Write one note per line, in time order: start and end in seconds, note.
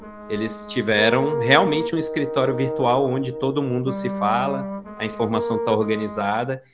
0.00 0.95 G#3
0.95 1.91 A#3
1.91 3.84 D#3
3.84 4.81 G3
4.83 5.31 G#3
5.31 5.78 A#3
5.78 6.25 G#3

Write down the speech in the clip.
eles tiveram realmente um escritório virtual onde todo mundo se fala, a informação está organizada